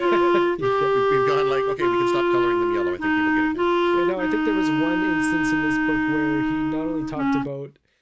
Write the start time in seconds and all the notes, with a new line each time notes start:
0.00 F4
0.59 G4
1.78 F4
2.98 D#4
3.55 F4
4.15 D#4
7.14 C#4